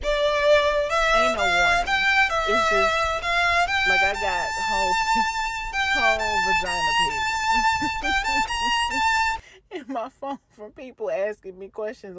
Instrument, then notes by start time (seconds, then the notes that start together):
violin
0.03 D5
0.89 E5
1.37 F5
1.86 G5
2.29 E5
3.21 F5
3.67 G5
4.14 A5
5.72 G5
6.18 A5
6.65 A#5
7.10 A5
8.02 G5
8.23 A5
8.47 A#5
8.90 A5